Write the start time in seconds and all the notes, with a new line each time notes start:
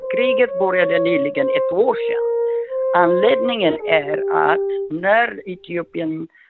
0.00 C5
0.44 C#5
1.33 C5
1.80 A#4
2.67 C5
3.60 A#4
3.79 G#4
4.03 G4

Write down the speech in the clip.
Kriget började nyligen ett år sedan. Anledningen är att när Etiopien